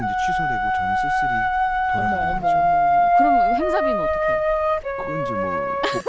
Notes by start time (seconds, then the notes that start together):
0.00 F#5
2.41 F5
3.59 D#5
4.83 C#5